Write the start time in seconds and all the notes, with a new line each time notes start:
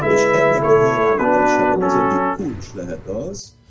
0.00 G#3 E4 B4 E5
0.59 A3 A4 C#5
1.18 B3 D4 F#4 B4
1.75 F#3 C#4 A4